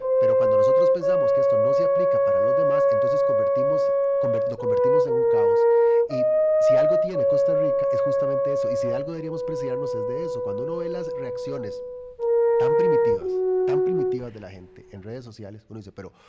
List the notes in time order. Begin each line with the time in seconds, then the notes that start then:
0.00 C5
1.00 C#5
4.58 B4
5.06 A#4
6.10 D#5
7.12 C#5
9.15 B4
12.18 A#4
13.21 F#4